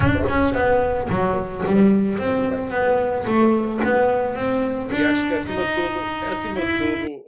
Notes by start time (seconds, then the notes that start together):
0.00 D4
0.28 C#4
0.53 B3
1.09 F#3
1.66 G3
2.18 C4
2.70 B3
3.26 A3
3.84 B3
4.35 C4
4.91 D4
5.46 D#4
6.55 E4